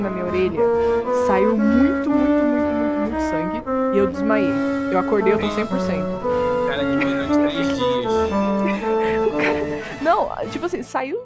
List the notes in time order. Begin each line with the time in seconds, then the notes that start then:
0.00 G#3
0.55 A#3
1.03 B3
1.56 C#4
2.06 D4
3.10 D#4
3.65 C4
4.12 C#4
5.19 A3
5.39 G#3
5.69 F#3
6.20 B3
6.75 C#4
7.27 D4
7.52 C#4
7.77 B3
8.02 A3
8.29 G3
8.80 A3
9.29 D3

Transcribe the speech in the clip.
na minha orelha. saiu muito, muito, muito, muito, muito sangue. E eu desmaiei. Eu acordei, eu tô 100%. O cara desmaiou durante três dias. O cara. Não, tipo assim, saiu